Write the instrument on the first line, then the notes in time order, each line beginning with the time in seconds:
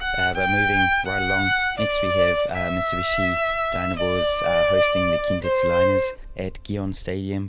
violin
0.00 F#5
0.34 G5
1.04 F#5
1.77 D5
2.54 E5
3.96 D5
5.42 C5